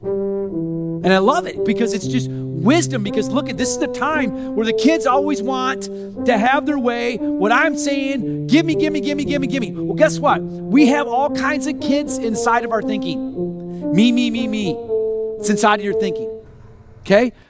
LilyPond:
\new Staff \with { instrumentName = "tuba" } { \time 4/4 \tempo 4 = 117 g4 e4 fis4 g4 | c2 c'4 b4 | c'4 a4 g2 | c'4 cis'4 d'2 |
d4 g4 f4 e4 | f4 ais4 c'4 d'8 c'8 | ais4 c'4 f4 d'4 | c'8 ais8 a4 gis4 a4 | }